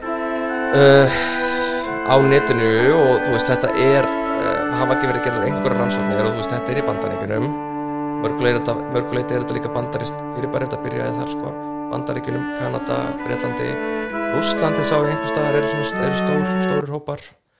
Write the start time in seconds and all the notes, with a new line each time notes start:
0.00 C4 E4 A4 E5
0.48 F#5
0.91 B3 B4 G5
1.83 A3 C5 F#5
2.73 B3 D4 B4 G5
3.62 C#4 E4 A4 E5
4.55 D4 F#5
5.43 G3 B4 E5
6.34 A3 C#4 A4
7.27 D3 D4 F#5
12.29 D4
12.73 C#4
13.18 B3 B4
13.64 A3
14.09 G#3 E4 E5
14.55 D5
14.99 A3 A4 C#5
15.92 F#3 F#4 D#5
16.39 C#5